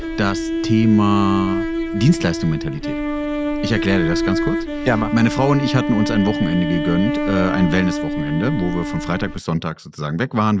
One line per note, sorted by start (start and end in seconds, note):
0.00 2.81 E4
2.81 3.74 D4
3.74 4.66 E4
4.66 9.35 D4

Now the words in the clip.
Das Thema Dienstleistungsmentalität. Ich erkläre dir das ganz kurz. Ja, mach. Meine Frau und ich hatten uns ein Wochenende gegönnt, äh, ein Wellness-Wochenende, wo wir von Freitag bis Sonntag sozusagen weg waren.